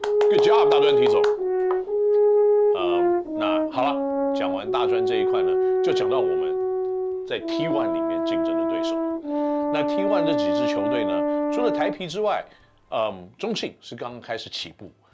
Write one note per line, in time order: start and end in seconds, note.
0.00 1.38 G#4
1.38 1.84 F#4
1.86 2.78 G#4
2.78 3.24 F4
3.25 3.71 D#4
3.71 4.63 C#4
4.63 7.39 F#4
7.39 9.22 E4
9.22 11.99 D4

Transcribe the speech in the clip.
Good job，大专体总。嗯，那好了，讲完大专这一块呢，就讲到我们 在 T1 里面竞争的对手了。那 T1 这几支球队呢，除了台啤之外，嗯，中信是刚刚开始起步。